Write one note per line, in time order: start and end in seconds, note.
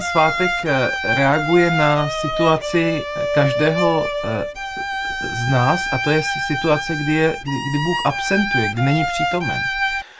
0.00 0.65 F5
0.65 1.29 G5
1.33 1.95 F5
1.95 2.60 D#5
2.61 4.54 D5
4.54 7.45 G5
7.45 8.09 A#5
8.09 8.74 G5
8.76 9.40 F5
9.40 10.02 G5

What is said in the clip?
svátek eh, reaguje na situaci eh, každého eh, z nás a to je situace, kdy, je, kdy, Bůh absentuje, kdy není přítomen.